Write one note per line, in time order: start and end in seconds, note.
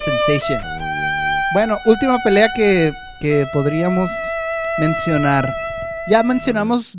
0.00 0.40 D5
0.41 0.61 E5
0.62 0.79 F#5
0.79 1.61 G5
1.61 3.24 F#5
3.29 6.54 E5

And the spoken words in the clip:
Sensation. Muy bien, muy bien. Bueno, última pelea que, que podríamos mencionar. Ya mencionamos